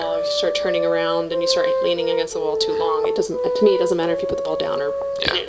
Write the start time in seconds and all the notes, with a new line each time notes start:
0.00 D5
1.30 C5
1.96 A#4
2.31 A4
3.30 B4
3.98 C#5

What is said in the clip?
wall, you start turning around, and you start leaning against the wall too long. It doesn't. To me, it doesn't matter if you put the ball down or. Yeah.